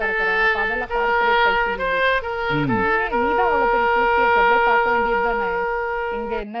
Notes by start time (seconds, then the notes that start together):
0.00 A4
0.89 A#4
1.78 C5
2.22 A#4
2.68 A4
3.10 A#4